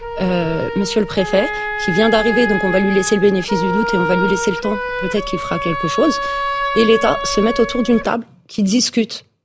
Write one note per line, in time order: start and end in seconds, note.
0.00 1.15 A#4
1.15 3.46 G#4
3.48 4.62 A#4
4.62 5.16 B4
5.16 8.04 C#5